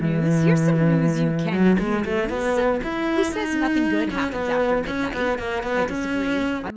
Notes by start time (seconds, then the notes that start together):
0.00 E3
1.51 F#3
1.78 G#3
2.04 A3
2.29 B3
2.83 E4
3.32 D#4
4.10 C#4
4.32 B3
4.86 C#4
5.13 B3
5.38 A#3
5.62 B3
5.88 C#4